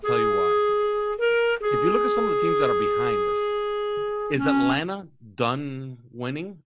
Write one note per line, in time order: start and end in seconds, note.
0.02 1.19 G#4
1.19 1.59 A#4
1.60 4.36 G#4
4.36 4.76 C#4